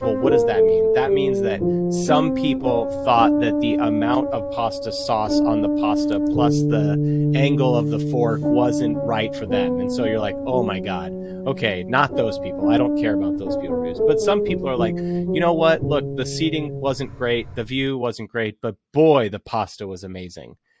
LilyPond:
\new Staff \with { instrumentName = "tuba" } { \time 4/4 \tempo 4 = 114 c'8 ais8 a4 g4 f4 | c'4 cis'4 d'2 | cis'2 d'2 | d1 |
d'4 cis'4 b4 cis'4 | fis2. cis'4 | d'4. cis'8 b8 a8 gis8 fis8 | f4 fis4 cis2 | }